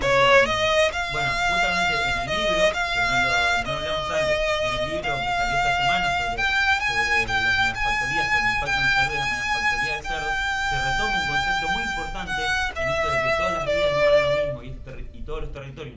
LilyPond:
\new Staff \with { instrumentName = "violin" } { \time 4/4 \tempo 4 = 132 cis''4 dis''4 f''2~ | f''4 dis''4 f''2 | dis''2. f''4~ | f''2 g''4 gis''4 |
g''4 gis''2 g''4 | gis''2 g''2~ | g''2. fis''4 | e''2 d''2 | }